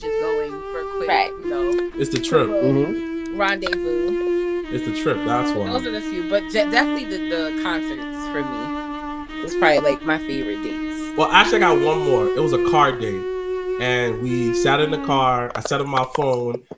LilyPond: \new Staff \with { instrumentName = "viola" } { \time 4/4 \tempo 4 = 126 a'4 g'2 f'4 | e'2.~ e'8. f'16~ | f'4.~ f'16 dis'4 d'4 dis'16~ | dis'4.~ dis'16 d'4 dis'4~ dis'16~ |
dis'8. d'2~ d'8. dis'8 | f'8 d'8 dis'2. | f'4 fis'4 f'4 fis'4~ | fis'2 f'4 cis'4 | }